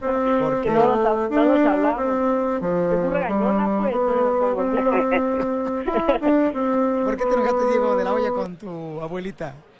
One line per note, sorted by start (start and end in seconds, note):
0.01 0.66 C4
0.66 1.29 A3
1.29 1.94 D4
1.96 2.61 C4
2.61 3.26 F3
3.27 3.90 G3
3.90 4.55 B3
4.56 5.85 C4
5.85 6.17 E4
6.20 6.53 D4
6.53 7.17 C4
7.17 8.46 B3